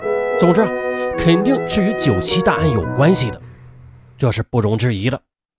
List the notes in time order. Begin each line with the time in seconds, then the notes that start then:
0.00 G#3 B3 G#4 E5
0.31 A#3
0.56 B3 F#4 D#5
1.12 E3 G#4 C#5
1.44 D#5
1.57 E5
1.69 F#3 F#4 D#5
1.97 E3
2.26 F#3 A#3 C#5
2.55 E2 E4
2.81 B2 F#3 D#4 B4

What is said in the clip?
总之啊，肯定是与九七大案有关系的。这是不容置疑的，